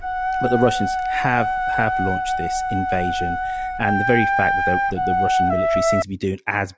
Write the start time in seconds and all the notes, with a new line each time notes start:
0.00 F#5
3.81 G5
4.94 F#5
5.49 E5